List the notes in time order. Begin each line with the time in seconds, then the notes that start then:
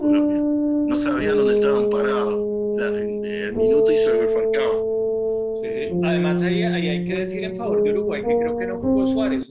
0.00 D4
1.18 G#3
3.55 A3
5.90 F3
7.07 F#3
7.64 G#3
8.23 A#3
8.82 C4